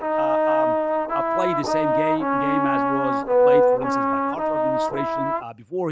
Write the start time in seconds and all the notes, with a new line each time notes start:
0.00 D#4
1.09 E4
1.66 D#4
2.19 C#4
3.26 B3
3.82 C#4
4.37 D#4
4.93 E4